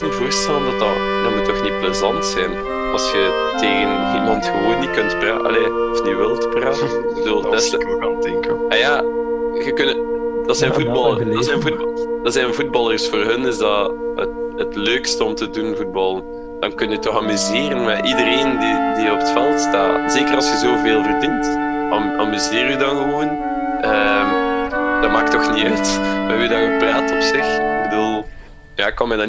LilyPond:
<<
  \new Staff \with { instrumentName = "flute" } { \time 4/4 \tempo 4 = 68 d''2. dis''4 | f''4. dis''8 d''2 | f''1~ | f''1~ |
f''2.~ f''8 e''8~ | e''4 f''4. fis''4.~ | fis''4. e''8 fis''2 | d''4 e''2 fis''4 | }
  \new Staff \with { instrumentName = "oboe" } { \time 4/4 b'2. c''4~ | c''4 ais'8 a'8 ais'2~ | ais'1~ | ais'1~ |
ais'1~ | ais'8 a'2.~ a'8~ | a'2. cis''4 | fis'4 b'4 a'2 | }
  \new Staff \with { instrumentName = "clarinet" } { \time 4/4 g'1 | c'4 f'2. | d'1~ | d'1~ |
d'1~ | d'8 cis'4 d'2~ d'8~ | d'2. cis'4 | d'2 cis'4 a4 | }
  \new Staff \with { instrumentName = "bassoon" } { \time 4/4 g2. c'8 ais8 | a8 g8 f4 ais2~ | ais1~ | ais1~ |
ais2. a8 g8~ | g8 a4 d2~ d8~ | d4 d'4. cis'8 b8 ais8 | b8 a8 g4 a4 d4 | }
>>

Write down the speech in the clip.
niet voorstellen dat dat... Dat moet toch niet plezant zijn? Als je tegen iemand gewoon niet kunt praten, of niet wilt praten. Ik bedoel, Dat is, ik ook aan het denken. ah ja, je kunt, dat, zijn Ja, Nathan voetbal, dat, zijn voetbal, dat zijn voetballers. Voor hun is dat het, het leukste om te doen, voetbal. Dan kun je toch amuseren met iedereen die, die op het veld staat. Zeker als je zoveel verdient. Am, amuseer je dan gewoon. Ehm, dat maakt toch niet uit met wie dat je praat op zich. Ik bedoel, ja, ik kan me dat